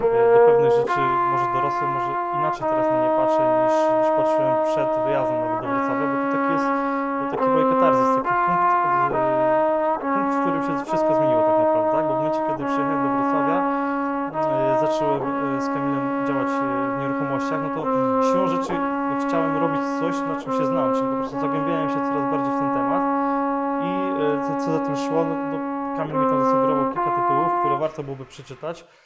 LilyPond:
\new Staff \with { instrumentName = "trombone" } { \time 4/4 \tempo 4 = 69 ais4 f'2 dis'4~ | dis'2~ dis'8 cis'4.~ | cis'8 c'4 f'4 dis'4 cis'8~ | cis'8 dis'2 cis'4.~ |
cis'8 dis'4 cis'2~ cis'8~ | cis'8 c'4 cis'2 c'8~ | c'8 cis'2.~ cis'8~ | cis'2 c'4 f'4 | }